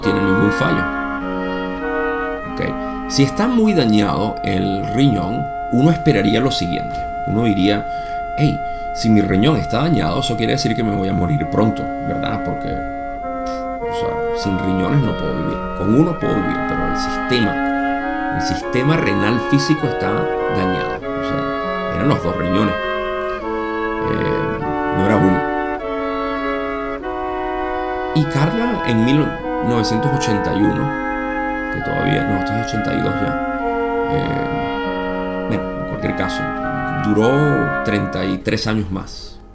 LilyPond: <<
  \new Staff \with { instrumentName = "flute" } { \time 4/4 \tempo 4 = 50 cis''4 dis''2 f''4~ | f''1~ | f''1~ | f''8 dis''2 f''8 fis''8 gis''8~ |
gis''8 fis''4 e''4 dis''4 cis''8~ | cis''8 fis''4 e''4 fis''4 gis''8~ | gis''8 fis''4 gis''4 f''4.~ | f''4 dis''2 cis''4 | }
  \new Staff \with { instrumentName = "oboe" } { \time 4/4 f'4 ais'8 fis'8 gis'2~ | gis'1~ | gis'2.~ gis'8 ais'8~ | ais'4. gis'2 cis''8~ |
cis''4 c''8 cis''4 c''4 cis''8 | b'8 a'4 cis''4 b'4.~ | b'4 a'8 gis'2~ gis'8 | ais'2 gis'8 fis'8 f'4 | }
  \new Staff \with { instrumentName = "clarinet" } { \time 4/4 cis'2 c'4 cis'4~ | cis'1~ | cis'1~ | cis'4. c'4 cis'8 dis'8 f'8~ |
f'8 fis'4 gis'4. fis'8 e'8~ | e'8 fis'4 a'8 gis'8 fis'4 e'8~ | e'8 dis'2 cis'4.~ | cis'2 c'4 gis4 | }
  \new Staff \with { instrumentName = "bassoon" } { \time 4/4 ais8 gis8 fis8 dis8 gis4 cis4~ | cis1~ | cis4. cis'4. c'8 ais8 | gis8 fis4 gis4 cis'4 cis8~ |
cis8 dis4 cis'8 fis8 gis4 a8~ | a8 d'4 cis'4 dis'4 e'8~ | e'8 b4 c'4 cis'4 c'8 | ais8 gis8 fis4 gis4 cis4 | }
>>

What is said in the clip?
tiene ningún fallo. ¿Okay? Si está muy dañado el riñón, uno esperaría lo siguiente. Uno diría, hey, si mi riñón está dañado, eso quiere decir que me voy a morir pronto, ¿verdad? Porque, o sea, sin riñones no puedo vivir. Con uno puedo vivir, pero el sistema el sistema renal físico está dañado. O sea, eran los dos riñones. Eh, no era uno. Y Carla en 1981, que todavía, no, esto es 82 ya. Eh, bueno, en cualquier caso, duró 33 años más,